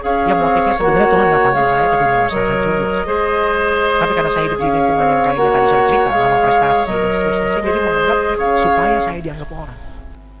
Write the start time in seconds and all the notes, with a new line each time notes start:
0.00 C#4 G#4 C#5 F5
0.37 C4
0.78 A#3 F#4 F#5
1.53 G#3 G#4 F5
2.28 F#3 A#4 D#5
3.06 G#3 G#4 C5
4.58 C#4 C#5 F5
4.97 C4
5.35 A#3 F#4 F#5
6.09 G#3 G#4 F5
6.85 F#3 A#4 D#5
7.60 G#3 G#4 C5
8.37 C#3 C#5 F5